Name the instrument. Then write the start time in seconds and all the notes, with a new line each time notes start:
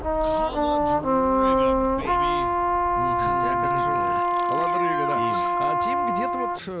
trombone
0.00 D#4
0.51 D4
1.02 C4
2.06 F4